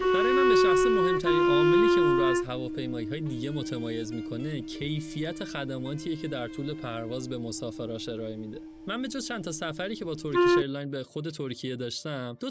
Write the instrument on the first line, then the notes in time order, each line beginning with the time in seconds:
clarinet
0.00 F#4
1.23 F4
2.44 D#4
10.32 F4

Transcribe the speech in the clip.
برای من به شخصه مهمترین عاملی که اون رو از هواپیمایی های دیگه متمایز می‌کنه کیفیت خدماتیه که در طول پرواز به مسافراش ارائه میده. من به جز چند تا سفری که با Turkish Airline به خود ترکیه داشتم دو